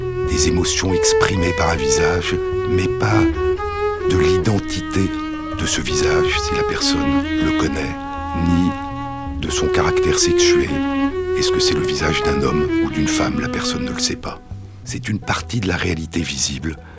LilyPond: \new Staff \with { instrumentName = "viola" } { \time 4/4 \tempo 4 = 135 fis'2 a'4 b'4 | a'4 fis'2 e'8 fis'8 | gis'4 fis'4 dis'2~ | dis'4~ dis'16 fis'4 gis'4 cis'8.~ |
cis'16 dis'4 cis'2~ cis'8.~ | cis'4~ cis'16 fis'4.~ fis'16 f'4 | cis'4 fis'2 gis'4 | fis'8 e'8 dis'4 b2 | }